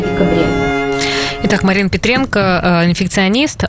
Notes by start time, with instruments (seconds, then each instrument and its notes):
0.00 cello C#3, viola C#4, violin G#4 F5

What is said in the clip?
в декабре. Итак, Марина Петренко, э, инфекционист.